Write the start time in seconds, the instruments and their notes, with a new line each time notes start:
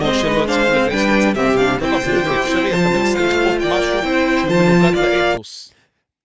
0.00 cello G#3, viola C4, violin C5 D#5
0.24 viola D#4, violin B4
0.46 viola D4, violin C5 F5
0.69 viola C4
0.89 cello G3, viola D4, violin B4 G5
1.34 cello C3, viola C4, violin G4 E5
1.56 viola D4, violin F5
1.80 cello C4, viola E4, violin C5 G5
2.04 cello D4, viola F4
2.25 cello E4, viola G4
2.47 cello C4, viola E4
2.69 cello F3, viola F4, violin A5
2.93 cello G3
3.14 cello A3, violin F5
3.59 cello A#3, violin D5 G5
4.02 cello C4, viola E4, violin C5
4.47 cello F3, viola F4, violin A5
4.93 cello A#3, violin D5 F5